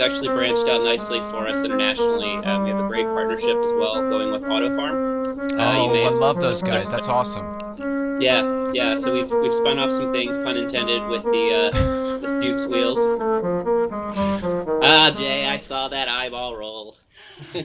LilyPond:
\new Staff \with { instrumentName = "bassoon" } { \time 4/4 \tempo 4 = 123 cis'8 c'8 ais4 gis4 cis'8 c'8 | ais8 gis8 g4 a4 ais4 | c'4 cis'4 c'4 cis'4 | ais4 f8 fis8 gis2 |
cis'4 c'4 cis'8 c'8 ais4 | c'4 cis'4 gis4 ais4 | c'4 cis'4 c'8 ais8 a8 f8 | ais8 gis8 g8 f8 dis4 gis4 | }